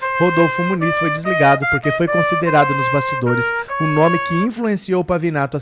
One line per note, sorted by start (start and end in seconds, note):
0.01 0.80 C5
0.80 1.20 D5
1.24 1.61 D#5
1.61 1.81 F5
1.83 2.03 D#5
2.06 2.45 D5
2.45 3.25 C5
3.25 3.66 A#4
3.68 4.50 C#5